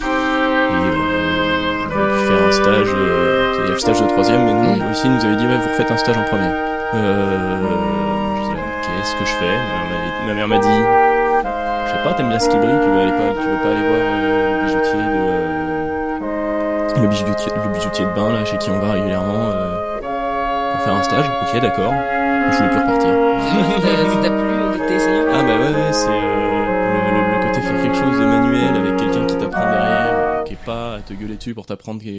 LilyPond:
<<
  \new Staff \with { instrumentName = "flute" } { \time 4/4 \tempo 4 = 63 c''2 d''4 dis''4 | f''4 g''2. | ais''4 gis''2 g''4 | f''2 g''2~ |
g''4 dis''2.~ | dis''4 f''2.~ | f''4 dis''4 cis''4 c''8 ais'8 | c''4 cis''4 ais'4 dis''4 | }
  \new Staff \with { instrumentName = "oboe" } { \time 4/4 g'4 c''4 b'4 c''4 | ais'1~ | ais'4 c''2 g'4 | c''4 ais'2.~ |
ais'4 c''2.~ | c''4 cis''2 gis'4 | ais'2 gis'8 g'8 gis'4~ | gis'2. fis'4 | }
  \new Staff \with { instrumentName = "clarinet" } { \time 4/4 dis'2 g'2 | f'4 dis'2.~ | dis'1~ | dis'4 d'4 dis'2~ |
dis'2 gis'2~ | gis'2. cis'4~ | cis'4 dis'2.~ | dis'4 cis'2 ais4 | }
  \new Staff \with { instrumentName = "bassoon" } { \time 4/4 c'4 gis4 g4 c'4 | d'4 dis'2. | g4 gis2 ais4 | gis4 ais4 dis2~ |
dis4 gis2.~ | gis4 cis2 cis'8 c'8 | ais8 gis8 g4 dis4 gis4 | fis4 f8 cis8 fis8 f8 fis8 dis8 | }
>>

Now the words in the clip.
Et, et on avait dû faire un stage. Il y a le stage de troisième, mais nous, Mm. aussi, nous avait dit, ouais, vous refaites un stage en première. Euh, moi, j'étais là, mais qu'est-ce que je fais? Ma mère m'a dit, je sais pas, t'aimes bien ce qui brille, tu vas aller pas, tu veux pas aller voir euh, le bijoutier de euh, le bijoutier, le bijoutier de bain là, chez qui on va régulièrement euh, pour faire un stage? Ok, d'accord. Je voulais plus repartir. C'est vrai, ça t'a- plu euh, dès que t'as essayé, en fait Ah bah ouais, ouais c'est euh, le, le, le côté faire quelque chose de manuel avec quelqu'un qui t'apprend derrière, qui est pas à te gueuler dessus pour t'apprendre,